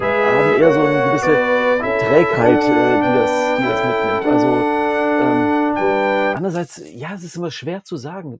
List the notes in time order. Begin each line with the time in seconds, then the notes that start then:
0.00 G#3 G#4 B4 E5
0.60 A#3 F#4 C#5 F#5
1.22 B3 B4 D5
1.79 C#4 E4 A4 E5
2.40 D4 F#5
3.02 B3 B4 G5
3.62 C#4 E4 A4
4.20 D4 F#5
5.75 G3 B4 G5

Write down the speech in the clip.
haben eher so eine gewisse Trägheit, äh, die das, die das ja. mitnimmt. Also ähm, andererseits, ja, es ist immer schwer zu sagen.